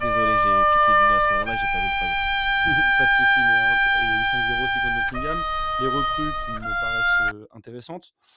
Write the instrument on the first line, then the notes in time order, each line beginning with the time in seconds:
oboe
0.00 D5
1.46 G5
5.13 D#5
6.62 F5